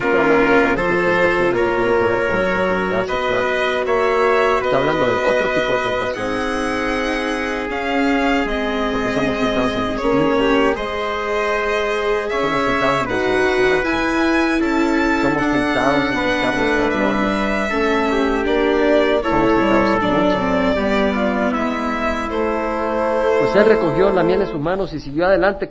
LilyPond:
<<
  \new Staff \with { instrumentName = "violin" } { \time 4/4 \tempo 4 = 78 ais'4 c''4 cis''2 | dis''4 e''4 dis''2 | fis''2 f''4 dis''4~ | dis''4 cis''4 dis''2 |
e''4 fis''4 gis''4 a''4 | fis''2 e''2 | d''4 cis''4 d''2 | e''4 c''2. | }
  \new Staff \with { instrumentName = "trumpet" } { \time 4/4 f'4 a'4 ais'2 | b'4 cis''4 b'2 | gis'1~ | gis'4. g'8 c''2 |
cis''4 b'2 a'4~ | a'4 b'2 a'8 g'8~ | g'4 a'2 g'8 f'8 | e'1 | }
  \new Staff \with { instrumentName = "viola" } { \time 4/4 cis'4 f'2 fis'4~ | fis'1 | dis'2 cis'4 c'4~ | c'4 cis'4 gis'2~ |
gis'4 fis'4 e'2 | d'2. cis'4 | d'4 e'4 d'8 c'8 b4~ | b4 a2. | }
  \new Staff \with { instrumentName = "bassoon" } { \time 4/4 ais4 f4 ais4 fis4 | b4 ais4 b2 | c'2 cis'4 gis4~ | gis4 ais4 gis2 |
cis'4 dis'4 e'4 cis'4 | d'8 cis'8 b8 a8 g4 a4 | ais4 a8 g8 fis4 g4 | gis4 a2. | }
>>